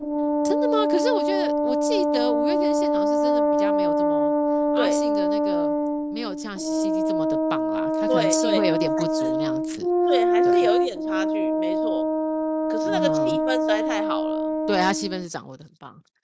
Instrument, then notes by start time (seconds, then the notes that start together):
horn
0.00 D4
6.55 D#4
9.80 F4
10.94 D#4